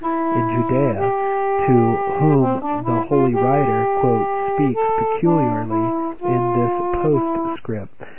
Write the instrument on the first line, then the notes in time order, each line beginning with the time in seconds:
saxophone
0.01 E4
0.96 G4
2.37 C4
2.60 D4
2.82 E4
3.06 F4
3.30 G4
4.72 A4
5.21 D4
5.66 E4
6.18 F4
7.09 E4